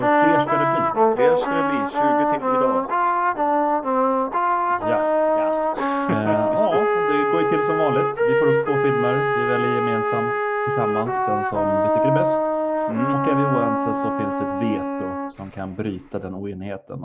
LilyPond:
\new Staff \with { instrumentName = "trombone" } { \time 4/4 \tempo 4 = 125 d'4 e'4 a8 b8 cis'4 | d'4 c'4 f'4 d'4 | c'4 f'4 dis'2 | cis'4 dis'4 gis'2~ |
gis'4 ais'4 gis'2~ | gis'2. fis'4 | dis'2. cis'4~ | cis'1 | }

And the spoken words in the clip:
Och fler ska det bli. Fler ska det bli. 20 till idag. Ja. Ja. Eh, ja, och det går ju till som vanligt. Vi får upp två filmer. Vi väljer gemensamt tillsammans den som vi tycker är bäst. Mm. Och är vi oense så finns det ett veto som kan bryta den oenigheten.